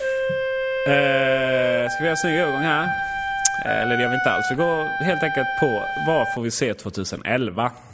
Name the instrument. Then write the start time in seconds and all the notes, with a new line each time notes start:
clarinet
0.00 C5
1.84 G5
3.64 F#5
4.56 G5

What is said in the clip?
Eh, ska vi göra en snygg övergång här? Eh, eller det gör vi inte alls. Vi går helt enkelt på vad får vi se 2011?